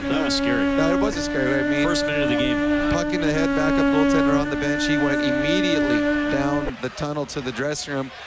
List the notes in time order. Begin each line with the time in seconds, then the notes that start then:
0.00 C#4
1.13 D4
3.34 C#4
4.43 D4